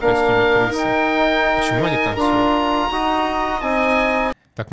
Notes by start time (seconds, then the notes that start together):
0.00 A#3 D4 A#4 F5
0.70 D#4
0.77 G5
1.82 G#5
2.15 D4 F4 A#5
2.91 D#4 F#4 D#5
3.60 C4 D#4 G#5